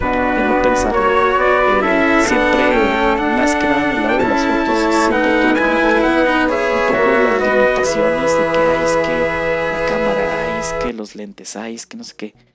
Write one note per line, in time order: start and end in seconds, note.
0.00 0.46 B2
0.00 0.88 D4
0.00 0.93 F#4
0.00 0.89 B4
0.46 0.89 B3
0.88 1.34 A#3
0.88 1.79 F#4
0.88 1.58 C#5
0.88 1.38 C#5
1.36 1.82 B3
1.36 1.82 D5
1.58 1.81 B4
1.79 2.28 C#4
1.79 2.25 E4
1.79 4.65 A4
1.79 2.27 E5
2.27 2.73 B3
2.27 2.73 D4
2.27 2.71 F#5
2.71 3.19 A3
2.71 3.17 C#4
2.71 3.17 G5
3.17 4.19 D4
3.17 4.21 D4
3.17 4.08 F#5
4.08 4.19 G5
4.19 4.66 C#4
4.19 5.11 E4
4.19 5.10 A5
4.66 5.56 A3
4.66 5.10 C#5
5.10 5.56 D#4
5.10 6.47 B4
5.10 5.54 F#5
5.54 5.81 G#3
5.54 6.26 E4
5.54 6.00 G#5
5.81 6.04 A3
6.02 6.95 B3
6.02 6.47 F#5
6.26 6.49 D#4
6.48 6.93 G#4
6.48 7.39 C#5
6.48 7.39 E5
6.93 7.41 A#3
6.93 7.84 F#4
7.39 7.82 B3
7.39 10.89 B4
7.39 7.85 D#5
7.82 10.89 E3
7.82 10.89 G#4
7.82 10.89 E5